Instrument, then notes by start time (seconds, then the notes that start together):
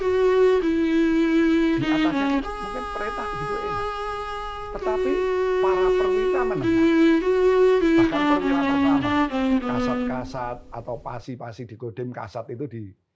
viola
0.00 F#4
0.62 E4
1.81 D#4
2.10 C#4
2.44 G#4
4.81 F#4
6.62 E4
7.21 F#4
7.81 E4
8.12 D4
8.40 C#4
9.01 D4
9.29 C4
9.61 B3